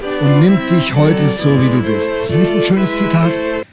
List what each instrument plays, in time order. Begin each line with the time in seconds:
0.00 cello B3, viola D4, violin G4 D5
0.25 violin F4
0.45 viola C4, cello C4, violin E4 E5
0.91 cello F#3, violin A4 D5
1.38 cello G#3, viola B3, violin E4
1.82 cello A3, viola A3, violin C5
2.28 viola F4, violin A4 D5
2.73 cello G#3, viola E4, violin B4 E5
3.19 cello A3, violin A4 C5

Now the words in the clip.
und nimmt dich heute so, wie du bist. Das ist nicht ein schönes Zitat?